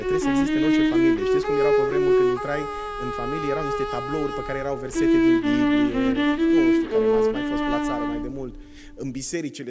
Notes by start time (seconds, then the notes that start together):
0.00 F#4
0.21 C#4
0.46 D#4
0.92 E4
1.18 F#4
1.43 G#4
1.91 F#4
2.36 G#4
4.95 E4
5.42 D4
5.92 C4
6.15 D4
6.37 E4
6.91 A3
7.34 D4